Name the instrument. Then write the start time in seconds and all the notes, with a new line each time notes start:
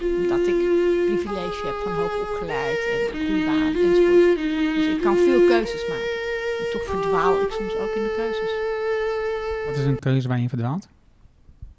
viola
0.00 F4
1.26 G#4
2.49 A#4
3.13 D#4
3.74 F4
4.36 D#4
4.99 F4
5.63 A#4
6.87 G4
7.50 A4